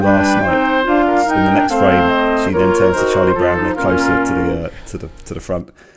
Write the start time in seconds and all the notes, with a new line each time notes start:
0.00 G3 D4 B4 G5
0.42 C4 D#4 C5
0.83 D4 F4 F5
1.07 A#4
1.25 D#4 G5
1.48 D4
1.68 A3 C4 C5 F5
2.08 D#5
2.51 A#3 F4 A#4 C#5
2.92 D#3 F#4 C5
3.34 F3 F4 A4
3.54 D#4
3.74 A#2 C#4 F4 A#4